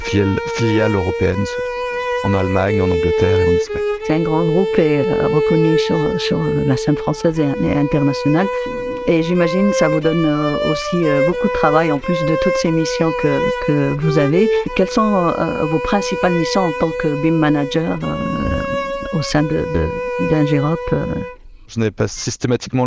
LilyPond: \new Staff \with { instrumentName = "violin" } { \time 4/4 \tempo 4 = 90 ais'2 b'2 | a'4. gis'8 a'2~ | a'2. b'4~ | b'2 c''4 d''4~ |
d''8 c''8 b'4 c''4 b'4~ | b'4 g'8 a'8 b'2~ | b'2. cis''4~ | cis''4 b'2. | }